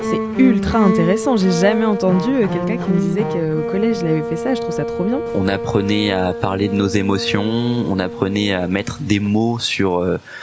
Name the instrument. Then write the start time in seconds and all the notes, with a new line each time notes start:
double bass
0.00 A3
0.33 G3
0.70 A3
1.42 A#3
2.09 D#3
2.46 F3
2.84 G3
3.19 D#3
3.53 A#3